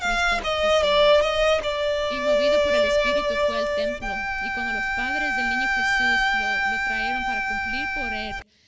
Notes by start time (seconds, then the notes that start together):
0.00 F5
0.43 D#5
0.82 D5
1.20 D#5
1.63 D5
4.00 G5